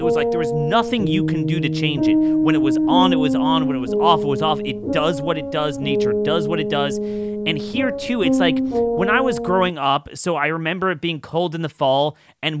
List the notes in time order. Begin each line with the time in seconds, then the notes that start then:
0.00 A#3
0.99 D#3
1.97 D#4
2.89 C4
3.86 G#3
4.86 C#4
5.81 G#3
7.74 C#4
8.22 C4
8.71 A#3